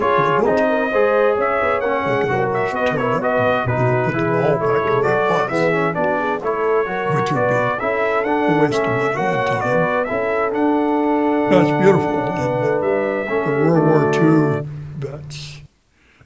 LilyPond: <<
  \new Staff \with { instrumentName = "trumpet" } { \time 4/4 \tempo 4 = 131 cis''4 dis''2 e''4 | fis''4. e''8 dis''8 cis''8 dis''4 | b'2 cis''4 d''4 | e''4 d''4 cis''2 |
d''4 e''4 fis''4 e''4 | fis''4 d''4 e''4 fis''4~ | fis''1 | e''2 d''2 | }
  \new Staff \with { instrumentName = "horn" } { \time 4/4 gis'4. ais'8 c''4 cis''4~ | cis''4 ais'4 b'8 ais'8 b'4 | fis'4 gis'4 a'2 | gis'4 fis'8 gis'8 a'4 ais'4 |
b'4 a'2. | cis''4 b'4 a'2~ | a'2. b'4~ | b'4 a'8 g'8 fis'2 | }
  \new Staff \with { instrumentName = "trombone" } { \time 4/4 f'4 dis'4 gis'2 | cis'4 fis'4. e'8 fis'4 | dis'4 e'2 fis'4 | b8 cis'8 d'4 e'4 fis'4~ |
fis'4 e'4 d'4 cis'4 | fis'2 e'4 d'4~ | d'1~ | d'4 cis'4 a2 | }
  \new Staff \with { instrumentName = "tuba" } { \time 4/4 cis'4 c'4 gis4 cis'8 b8 | ais8 gis8 fis4 b2 | b,4 e4 a8 gis8 fis4 | e4 b4 a4 fis4 |
b4 cis'4 d'4 a4 | ais4 b4 cis'4 d'4~ | d'4 d4 d'8 cis'8 b8 a8 | g4 a4 d2 | }
>>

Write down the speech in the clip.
it, and they built it. They could always tear it up and you know put the mall back the way it was, which would be a waste of money and time. No, it's beautiful, and the World War II vets,